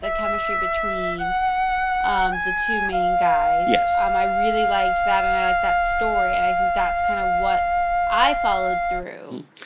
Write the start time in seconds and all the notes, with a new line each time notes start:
0.02 E5
1.18 F#5
2.31 G#5
2.91 F5